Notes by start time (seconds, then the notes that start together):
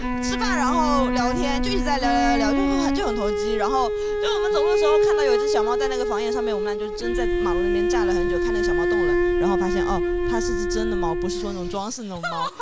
0.00 B3
2.00 C#4
3.00 G#4
7.01 F4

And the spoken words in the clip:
吃饭，然后聊天，就一直在聊聊聊聊，就很就很投机。然后就我们走路的时候看到有一只小猫在那个房檐上面，我们俩就真在马路那边站了很久，看那个小猫动了，然后发现哦，它是只真的猫，不是说那种装饰那种猫。